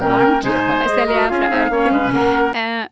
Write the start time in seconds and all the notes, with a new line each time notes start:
0.00 A#3 C#4 A#4 G5
0.41 G#3 D#4 C5 G#5
0.85 G#4 D#5
1.07 F#4 A#4
1.26 C#4 F4 G#4 F5
1.48 C4 D#4
1.69 A#3 C#4 C#5
1.90 G#3 B4
2.11 A#3 A#4 F#5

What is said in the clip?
er varmt. Selv jeg er fra ørken. Eh,